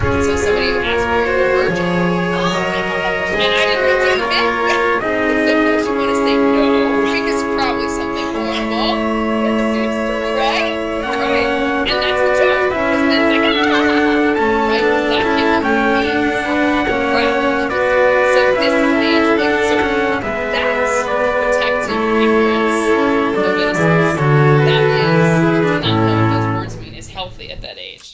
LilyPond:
<<
  \new Staff \with { instrumentName = "trumpet" } { \time 4/4 \tempo 4 = 72 cis''2. dis''4~ | dis''4 cis''4 dis''4 cis''4~ | cis''2 e''2~ | e''4~ e''16 fis''4 d''4 e''8.~ |
e''16 fis''4 a''4. g''8 fis''8.~ | fis''4~ fis''16 d''4 e''4 fis''8.~ | fis''16 e''4 d''4 cis''4.~ cis''16 | d''4 cis''8 b'4. a'4 | }
  \new Staff \with { instrumentName = "violin" } { \time 4/4 gis'4 ais'8 c''8 cis''2 | c''4 ais'4 gis'2~ | gis'2 cis''2~ | cis''2~ cis''16 b'4. a'16~ |
a'2.~ a'8. b'16~ | b'16 cis''4 b'4. a'4~ a'16~ | a'16 b'2 a'4.~ a'16~ | a'8 gis'8 a'4. gis'8 e'4 | }
  \new Staff \with { instrumentName = "cello" } { \time 4/4 f'4. fis'8 gis'4 ais'4 | gis'8 fis'8 f'4 dis'4 e'4~ | e'1~ | e'4~ e'16 cis'4 fis'4 e'8.~ |
e'16 d'4 cis'8 d'8 e'8 cis'8 d'8.~ | d'16 cis'4 fis'4 e'4 d'8 cis'16~ | cis'16 b2 e'4.~ e'16 | d'8 e'8 fis'4 e'8. d'16 cis'4 | }
  \new Staff \with { instrumentName = "double bass" } { \time 4/4 cis'8 c'8 ais4 f4 fis4 | gis4 ais4 c'4 cis'4~ | cis'2 a2~ | a4~ a16 ais4 b4 cis'8.~ |
cis'16 d'4 a8 b8 cis'8 a8 d'8.~ | d'16 ais4 b4 cis'4 d'8.~ | d'16 gis2 a4~ a16 cis'8 | fis8 e8 d4 e4 a,4 | }
>>